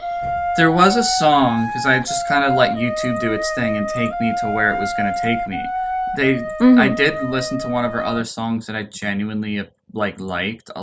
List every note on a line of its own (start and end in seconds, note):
0.00 0.66 F5
0.66 1.34 F#5
1.34 2.03 G#5
2.06 2.74 F5
2.74 4.10 D#5
4.10 5.48 F5
5.49 6.18 F#5
6.18 8.23 D#5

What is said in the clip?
There was a song because I just kind of let YouTube do its thing and take me to where it was going to take me. They, I Mhm. did listen to one of her other songs that I genuinely uh, like liked a